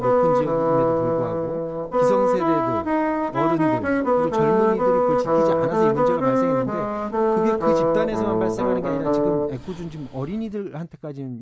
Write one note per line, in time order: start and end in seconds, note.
0.00 0.44 B3
0.44 1.87 E3
1.90 2.38 B3
2.38 2.84 E4
2.84 3.32 D#4
3.34 3.57 E4
3.57 3.81 D#4
3.82 4.03 C#4
4.03 4.27 B3
4.31 4.76 A3
4.76 5.24 B3
5.24 5.71 E3
5.71 5.94 A3
5.95 6.19 B3
6.19 6.65 C4
6.65 7.11 G#3
7.11 7.58 A3
7.59 8.06 E3
8.11 8.56 A2
8.56 8.80 B2
8.81 9.02 C#3
9.02 9.50 D3